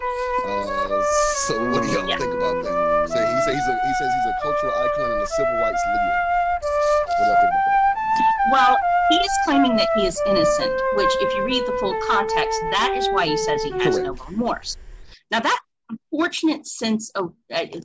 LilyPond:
\new Staff \with { instrumentName = "flute" } { \time 4/4 \tempo 4 = 136 b'4. cis''8 d''4 cis''4~ | cis''4 b'4 d''4 e''4 | fis''2 d''2 | e''4 f''2 d''4 |
f''4 g''4 a''4 g''4 | f''4 g''8 f''8 e''4 d''4 | c''2 b'4 a'4~ | a'4 g'4 a'4 fis'4 | }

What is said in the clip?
Uh, so, what do y'all Yeah. think about that? So he says he's a he says he's a cultural icon and a civil rights leader. What do y'all think about that? Well, he is claiming that he is innocent, which, if you read the full context, that is why he says he has no remorse. Now, that unfortunate sense of uh,